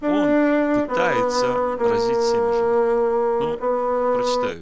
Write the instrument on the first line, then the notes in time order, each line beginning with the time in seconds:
bassoon
0.01 D4
0.88 B3
1.78 A#3
3.59 B3